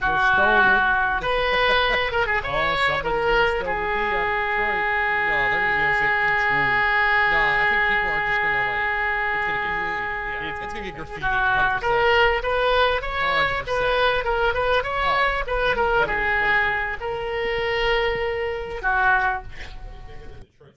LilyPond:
\new Staff \with { instrumentName = "oboe" } { \time 4/4 \tempo 4 = 99 fis'2 b'4. ais'16 gis'16 | cis''4 ais'4 gis'2~ | gis'1~ | gis'1~ |
gis'2~ gis'8 fis'4 ais'8~ | ais'8 b'4 cis''4 b'4 ais'8 | b'8 cis''4 b'8 ais'8 gis'4. | ais'2. fis'4 | }